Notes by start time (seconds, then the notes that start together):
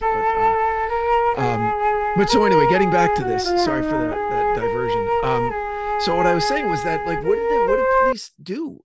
0.01 A4
0.89 A#4
1.38 G#4
2.29 A#4
2.73 G#4
3.20 F#4
3.44 F4
3.66 D#4
4.11 G#4
4.60 A#4
5.50 G#4
7.23 A#4
7.67 C5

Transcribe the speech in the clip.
But uh um, but so anyway, getting back to this, sorry for that that diversion. Um, so what I was saying was that like what did they what did police do